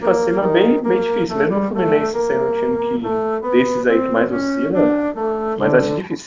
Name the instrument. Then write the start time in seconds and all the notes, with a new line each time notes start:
bassoon
0.01 A#3
0.40 D#3
0.83 A#3
1.29 A3
1.49 G3
1.74 A3
2.12 A#3
3.02 A3
3.41 B3
3.88 C4
4.29 C#4
4.73 D4
5.14 A3
5.58 D3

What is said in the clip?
para cima é bem, bem difícil. Mesmo o Fluminense sendo um time que desses aí que mais oscila, mas acho difícil.